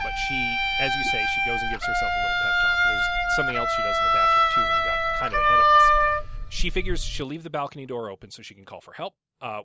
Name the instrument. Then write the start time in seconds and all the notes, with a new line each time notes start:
oboe
0.00 G5
1.81 F5
3.53 E5
5.32 D5